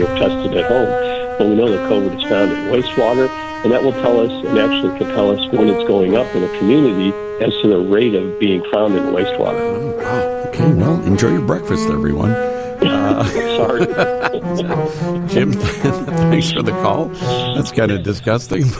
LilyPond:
\new Staff \with { instrumentName = "double bass" } { \time 4/4 \tempo 4 = 108 c'4 b2 c'4 | d'4 dis'2 c'4 | cis'4 c'4 ais4 gis4~ | gis1 |
cis'8 b8 ais4 b4 e8 fis8 | gis4 a4 b4 cis'4 | ais4 b4 f8 dis8 f8 g8 | gis8 fis8 e4 fis4 b,4 | }